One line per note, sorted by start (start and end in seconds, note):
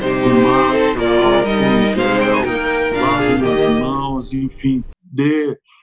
0.00 0.48 C3
0.00 0.96 D#4
0.00 0.72 G4
0.00 0.98 C5
0.48 0.97 C4
0.72 0.96 A4
0.96 1.22 A#3
0.96 1.45 F4
0.96 1.94 A#4
0.96 1.45 D5
1.23 1.44 G#3
1.44 1.93 G3
1.44 2.92 D#4
1.44 1.94 D#5
1.94 2.42 G#3
1.94 2.43 C5
1.94 2.20 F5
2.20 2.32 G5
2.33 2.44 G#5
2.43 2.91 A#3
2.43 3.17 A#4
2.43 2.93 G5
2.91 3.40 A#2
2.91 3.42 D4
2.91 3.42 F5
3.17 3.39 G#4
3.39 3.93 D#3
3.39 3.91 A#3
3.39 3.88 G4
3.39 3.93 D#5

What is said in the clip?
com máscara, álcool em gel, lavem as mãos, enfim, dê,